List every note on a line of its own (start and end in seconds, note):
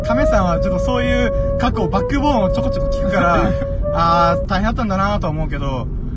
0.00 0.42 D#5
0.42 1.68 C#5
1.72 1.91 A4
1.91 2.12 B4
2.16 3.81 C#5
3.81 4.03 D5
4.05 4.45 C#5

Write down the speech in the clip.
亀さんはちょっとそういう過去、バックボーンをちょこちょこ聞くから、あー、大変だったんだなとは思うけど、